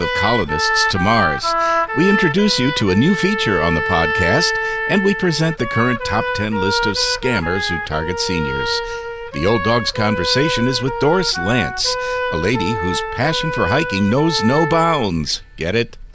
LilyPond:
\new Staff \with { instrumentName = "oboe" } { \time 4/4 \tempo 4 = 127 b'4 a'4 g'4 e'4 | a'4 b'4 a'2~ | a'2.~ a'8. cis''16~ | cis''8. b'4 ais'4 b'8 ais'8 gis'16~ |
gis'8. ais'2. cis''16~ | cis''4 b'2 ais'4 | fis'4 b'4. a'4. | b'2 a'2 | }